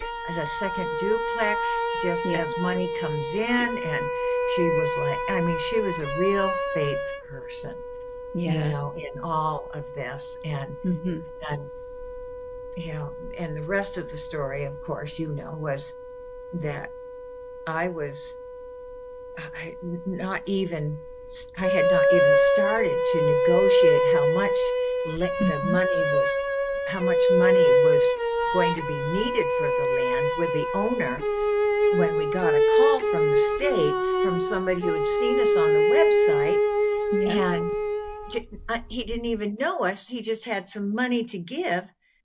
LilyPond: \new Staff \with { instrumentName = "violin" } { \time 4/4 \tempo 4 = 50 ais'2. b'4~ | b'4 cis''4 b'2~ | b'1~ | b'1~ |
b'2 cis''4 b'4~ | b'4 cis''4. b'4 ais'8 | b'2 gis'4 a'8 gis'8 | fis'4 gis'2. | }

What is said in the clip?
as a second duplex just Yeah. as money comes in and she was like i mean she was a real faith person yeah you know in all of this and Mhm. and you know and the rest of the story of course you know was that i was I not even I had not even started to negotiate how much the Mhm. money was how much money was going to be needed for the land with the owner when we got a call from the states from somebody who had seen us on the website Yeah. and he didn't even know us he just had some money to give